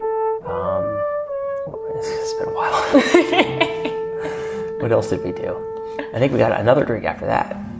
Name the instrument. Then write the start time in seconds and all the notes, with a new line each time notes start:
horn
0.00 A4
0.44 B4
0.64 D5
1.27 C#5
1.71 A4